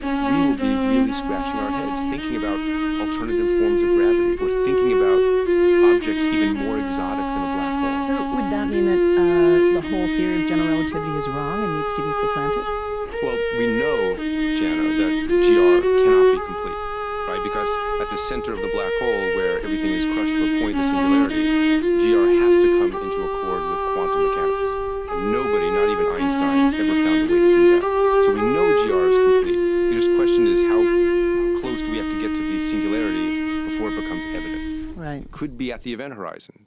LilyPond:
\new Staff \with { instrumentName = "viola" } { \time 4/4 \tempo 4 = 55 cis'8 c'8 cis'4 dis'4 f'4 | fis'4 f'8 dis'8 cis'2 | f'4 dis'4 gis'2 | ais'4 dis'4 f'8 fis'8 gis'4~ |
gis'4 ais'4 dis'4 cis'8 dis'8 | f'4 g'2 gis'4 | cis'8 dis'8 f'8 g'8 gis'8 fis'8 f'4~ | f'4 dis'2. | }